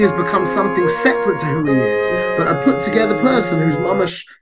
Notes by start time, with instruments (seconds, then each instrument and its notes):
0.00 tuba C#4, trombone F4, horn G#4, trumpet C#5
0.41 tuba C4
0.80 tuba A#3, horn A#4
1.64 tuba G#3, trombone G#4, horn C5, trumpet D#5
2.09 tuba F#3
2.45 tuba C#3, horn C#5, trumpet F5
2.88 tuba D#3
3.30 tuba F3
3.68 tuba C#3, horn B4